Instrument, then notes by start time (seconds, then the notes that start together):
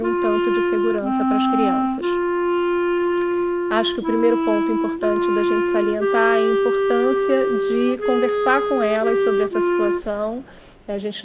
clarinet
0.00 F4
1.00 C4
1.99 F4
4.01 E4
4.98 F4
5.97 G4
7.98 G#4
9.00 G4
9.50 F4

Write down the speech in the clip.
um tanto de segurança para as crianças. Acho que o primeiro ponto importante da gente salientar é a importância de conversar com elas sobre essa situação. A gente